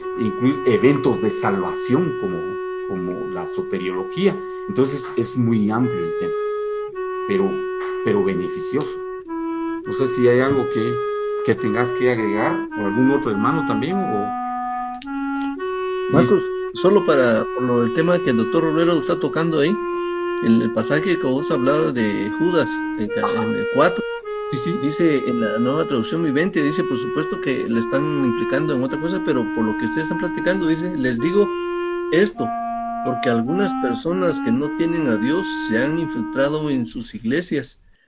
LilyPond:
\new Staff \with { instrumentName = "clarinet" } { \time 4/4 \tempo 4 = 52 fis'1~ | fis'4 gis'4 fis'2 | e'8 fis'8 gis'4 fis'8 e'8 dis'8 cis'8 | b4 cis'8 fis'4 f'8 fis'4~ |
fis'4 f'4 fis'8 f'8 dis'4 | ais'4 gis'2 fis'4 | f'4 dis'2 f'4 | ais4 c'8 cis'8 dis'2 | }